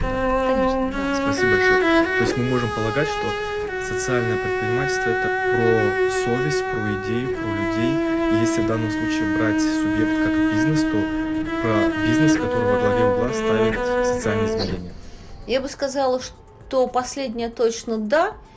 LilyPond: \new Staff \with { instrumentName = "cello" } { \time 4/4 \tempo 4 = 131 c'2 cis'4 fis'4 | e'8 fis'8 gis'2. | fis'1~ | fis'1 |
e'2. dis'4~ | dis'1~ | dis'4 e'4 dis'4 b4~ | b4 a4 b4 a4 | }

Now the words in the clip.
Да. Конечно, да. Спасибо большое. То есть мы можем полагать, что социальное предпринимательство это про совесть, про идею, про людей. И если в данном случае брать субъект как бизнес, то про бизнес, который во главе угла ставит социальные изменения. Я бы сказала, что последнее точно да,